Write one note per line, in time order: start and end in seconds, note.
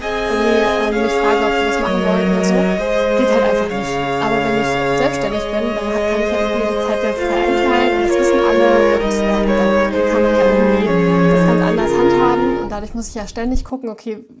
0.00 0.92 C4
0.00 1.84 G#4
0.00 0.92 D#5
0.00 0.91 G#5
0.91 1.84 C#4
0.91 2.78 C#5
0.91 1.84 F5
1.84 2.77 F#3
1.84 2.77 A#4
1.84 3.68 D#5
2.77 3.69 G#3
2.77 7.16 G#4
2.77 3.68 C5
3.68 5.32 C#3
3.68 6.22 C#5
3.68 5.30 F5
5.30 7.15 G#3
5.30 7.15 D#5
6.24 8.05 C5
7.15 8.07 A3
7.15 9.00 F4
7.15 8.09 F5
8.05 8.53 A#3
8.05 9.90 A#4
8.05 8.99 C#5
8.54 9.00 G#3
8.99 9.93 G3
8.99 10.84 D#4
8.99 9.46 D#5
9.47 9.91 C#5
9.90 10.41 G#3
9.90 12.67 G#4
9.90 10.83 C5
10.42 10.85 G3
10.85 11.77 F3
10.85 11.32 C#4
10.85 11.77 C#5
11.32 11.77 D#4
11.77 12.70 C#3
11.77 12.69 F4
11.77 12.69 A#4